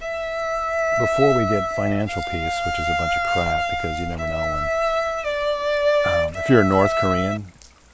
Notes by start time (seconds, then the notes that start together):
0.00 E5
2.05 F5
4.18 E5
5.23 D5
6.34 E5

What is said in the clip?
before we get financial peace, which is a bunch of crap because you never know when. Um, if you're a North Korean,